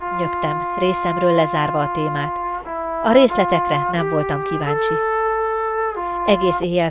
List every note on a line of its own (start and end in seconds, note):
0.00 2.64 F4
2.65 3.28 E4
3.28 3.94 F4
3.97 4.63 G4
4.65 5.96 A4
5.96 6.61 F4